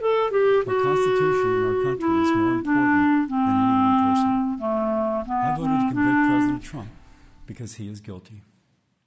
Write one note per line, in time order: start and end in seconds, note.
0.00 0.30 A4
0.30 0.63 G4
0.65 1.97 F#4
1.98 2.63 E4
2.63 3.27 D4
3.27 4.58 C4
4.58 5.24 A3
5.25 5.58 B3
5.59 5.92 C4
5.92 6.58 D4